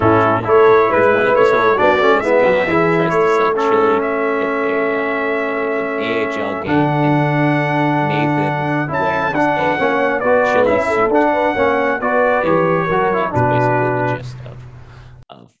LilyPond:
<<
  \new Staff \with { instrumentName = "trumpet" } { \time 4/4 \tempo 4 = 135 a'4 cis''4 b'4 cis''4 | d''4 e''2 cis''4 | a'4 e''2.~ | e''2. fis''4~ |
fis''1 | a''4 fis''2 d''4 | e''4 fis''2 d''4 | cis''2 b'2 | }
  \new Staff \with { instrumentName = "horn" } { \time 4/4 e'4 a'4 b'4. a'8 | fis'4 e'8 fis'8 gis'4 a'4~ | a'1~ | a'1~ |
a'1~ | a'4. b'8 cis''4 b'4~ | b'8 a'4 b'8 cis''4 b'4~ | b'4 ais'4 fis'2 | }
  \new Staff \with { instrumentName = "trombone" } { \time 4/4 cis'4 e'2. | d'8 cis'8 b4 e'2 | cis'1~ | cis'2. d'4~ |
d'1 | e'4 d'4 cis'4 fis'4 | e'4 d'4 cis'4 fis'4 | g'4 fis'8 e'8 d'2 | }
  \new Staff \with { instrumentName = "tuba" } { \time 4/4 a,4 a4 gis4 a4 | b8 a8 gis8 fis8 e4 a4~ | a1~ | a2. d4~ |
d1 | cis'4 d'4 ais4 b4 | cis'4 d'4 ais4 b4 | e4 fis4 b,2 | }
>>